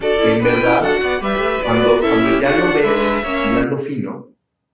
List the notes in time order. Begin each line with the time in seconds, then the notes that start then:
0.00 D4 F#4 A4 D5
0.18 C#4 E4
0.39 B3 D4 B4 G5
0.61 C#4 E4
0.80 D4 F#4 A4 F#5
1.01 B3 D5
1.19 G3 G4 B4 E5
1.38 A3
1.62 B3 F#4 D5
2.01 C#4 E4 A4 E5
2.23 G4
2.42 D4 F#4 F#5
2.82 G#3 B4 E5
3.22 A#3 C#4 C#5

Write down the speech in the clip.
que en verdad, cuando, cuando ya lo ves hilando fino,